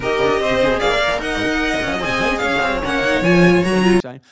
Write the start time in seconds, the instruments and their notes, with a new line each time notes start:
0.00 cello D#4, viola G4, violin A#4 D#5
0.23 cello D4
0.39 cello C4, violin C5
0.63 viola G#4
0.79 cello A#3, violin D5 F5
0.97 viola A#4
1.18 cello D#4, violin D#5 F#5
1.81 cello C#4
1.98 cello C4, viola G#4, violin G#5
2.37 cello C#4, violin C#5 F5
2.61 cello C4
2.83 cello A#3, viola C#4, violin F#5
3.04 viola D#4
3.21 cello F3, viola F4, violin G#5
3.64 cello F#3, viola F#4, violin A#5
3.83 viola F4